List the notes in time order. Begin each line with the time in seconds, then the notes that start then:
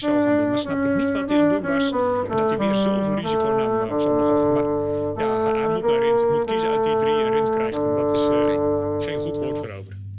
0.02 D4
0.64 C#4
1.28 D4
1.62 C#4
1.91 B3
2.29 A3
2.57 G3
3.23 A3
3.87 D3
5.15 A3
5.82 A#3
6.45 A3
7.70 D3